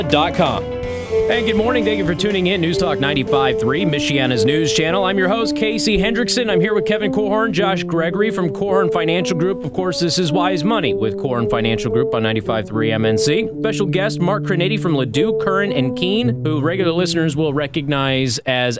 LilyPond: \new Staff \with { instrumentName = "tuba" } { \time 4/4 \tempo 4 = 111 d'8 cis'8 b4 a4 d'4 | fis4 g4 a4 d'4 | a4 b8 c'8 d'4 g4 | a4 c'4 f4 g4 |
a4 b4 cis'4 d'4 | g4 gis4 a4 fis8 d8 | a4 d2. | a4 b4 b,4 e4 | }